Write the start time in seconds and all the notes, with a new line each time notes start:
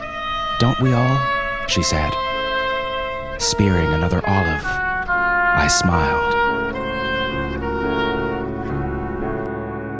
0.00 D#5
0.84 C#5
1.71 C5
3.40 A#4
4.22 G#4
4.63 F#4
5.06 F4
5.91 A#4
6.73 C5
7.61 A#4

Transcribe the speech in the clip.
Don't we all? she said. Spearing another olive, I smiled.